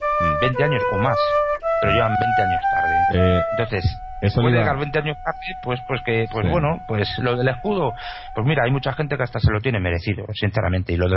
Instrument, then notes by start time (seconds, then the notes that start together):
flute
0.00 D5
0.53 B4
1.05 D5
1.62 E5
2.08 F#5
2.61 G5
3.15 E5
3.66 F#5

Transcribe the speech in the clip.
20 mm. años o más pero llevan 20 años tarde. Eh, entonces eso puede llegar 20 años tarde, pues, pues que, pues bueno, pues lo del escudo, pues mira, hay mucha gente que hasta se lo tiene merecido, sinceramente, y lo de